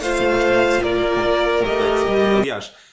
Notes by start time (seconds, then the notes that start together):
0.00 A3 F4 C5 F5
0.82 A#3 A#4 D5
1.63 A3 G4 D#5
2.07 G3